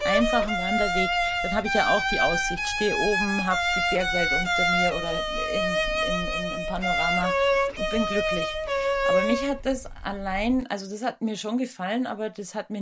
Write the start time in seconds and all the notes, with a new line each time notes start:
0.00 D5
0.20 D#5
0.47 F5
1.64 G5
2.56 G#5
3.50 F5
4.00 F#5
4.45 F5
4.90 D#5
6.81 F5
7.22 C#5
7.76 D#5
8.66 C#5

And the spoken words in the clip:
einfachen Wanderweg, dann habe ich ja auch die Aussicht, stehe oben, habe die Bergwelt unter mir oder im, im, im, im Panorama und bin glücklich. Aber mich hat das allein, also das hat mir schon gefallen, aber das hat mir